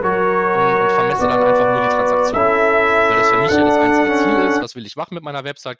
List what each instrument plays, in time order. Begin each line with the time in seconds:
0.00 tuba F#3, trombone F#4, horn A#4, trumpet C#5
1.18 tuba B3, horn B4, trumpet D5
2.33 tuba C#4, trombone E4, horn A4, trumpet E5
3.48 tuba D4, trombone D4, trumpet F#5
4.06 trombone C#4